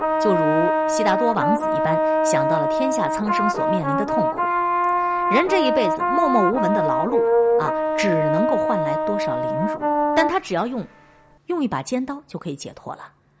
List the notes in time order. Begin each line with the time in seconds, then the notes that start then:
0.00 D#4
1.37 D4
1.59 D#4
3.28 F4
3.56 D#4
3.82 C#4
4.07 D#4
4.37 F4
5.47 D#4
5.99 F4
6.54 D#4
7.09 A#3
7.65 D#4
9.79 D4